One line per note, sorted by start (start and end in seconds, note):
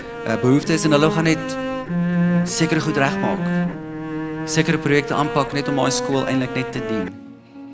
0.00 0.61 A#3
0.65 1.25 G#3
1.25 1.86 C4
1.88 2.48 F3
2.48 2.78 A#3
2.79 3.06 G#3
3.06 3.37 G3
3.37 3.68 F3
3.71 4.94 D#3
4.94 5.50 A#3
5.50 6.12 B3
6.14 6.42 C4
6.42 6.72 A#3
6.76 7.07 A3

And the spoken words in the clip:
uh, behoeftes en hulle gaan net sekere goed regmaak. Sekere projekte aanpak net om daai skool eintlik net te dien.